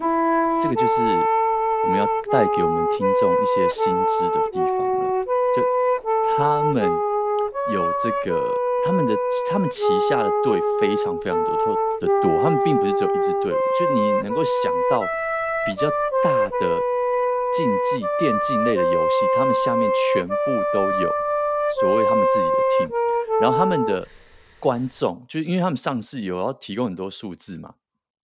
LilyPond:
\new Staff \with { instrumentName = "saxophone" } { \time 4/4 \tempo 4 = 80 e'4 a'2 gis'4 | b'4 a'4 fis'4 b'4 | a'4 gis'4 cis''4 b'4~ | b'4 gis'2 a'4 |
g'2 c''4 b'4 | e''4 d''8 c''8 b'2 | d''4 c''2 d''4~ | d''4 c''4. ais'8 a'4 | }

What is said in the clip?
这个就是我们要带给我们听众一些新知的地方了。就他们。有这个，他们的他们旗下的队非常非常多，特的多。他们并不是只有一支队伍，就你能够想到比较大的竞技电竞类的游戏，他们下面全部都有 所谓他们自己的 team。然后他们的观众，就因为他们上市有要提供很多数字嘛，